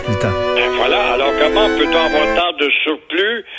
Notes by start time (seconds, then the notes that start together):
0.00 B3 F#4 D5
0.06 B4
0.60 D#5
1.21 C4 E4 A4 E5
1.52 F#5
1.81 B3 B4 G5
2.10 A3 C5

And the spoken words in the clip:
tout le temps. Alors, comment peut-on avoir tant de surplus?